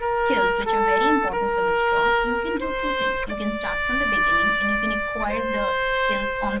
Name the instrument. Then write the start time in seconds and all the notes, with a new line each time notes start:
oboe
0.00 A#4
0.65 A4
1.32 A#4
2.60 C5
3.28 D5
5.29 C5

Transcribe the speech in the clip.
skills which are very important for this job. You can do two things. You can start from the beginning and you can acquire the skills on